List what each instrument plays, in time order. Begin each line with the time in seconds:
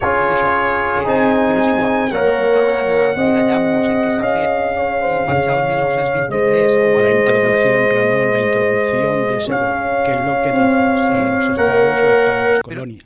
0.00 tuba C#4, trombone F4, horn G#4, trumpet C#5
1.04 tuba C4, trombone D#4, trumpet G#5
2.11 tuba A#3, trombone A#4, horn C#5, trumpet F#5
3.15 tuba C4, trombone G#4, horn D#5
4.20 tuba C#4, trumpet F5
4.75 horn C#5
5.01 horn C5
5.26 tuba C#3, horn C#5
6.29 tuba G#3, horn C5, trumpet D#5
9.45 tuba C#4, horn C#5, trumpet F5
10.51 tuba C4
11.57 tuba A#3, trombone A#4, trumpet F#5